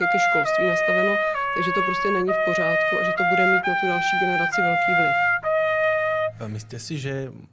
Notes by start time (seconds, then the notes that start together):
0.00 F5
0.44 D#5
1.34 C#5
2.27 D#5
3.16 F5
3.63 G5
4.51 F5
5.43 D#5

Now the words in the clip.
jak je školství nastaveno, takže to prostě není v pořádku a že to bude mít na tu další generaci velký vliv. Myslíte si, že